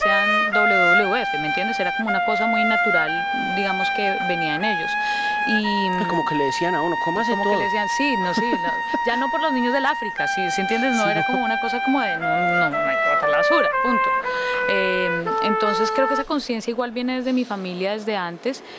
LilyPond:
\new Staff \with { instrumentName = "trumpet" } { \time 4/4 \tempo 4 = 118 dis''4 f''4 g''2 | f''2 g''2~ | g''4 gis''2 ais''4~ | ais''1~ |
ais''1 | g''1 | f''4 e''4 d''4 c''4 | b'2 a'2 | }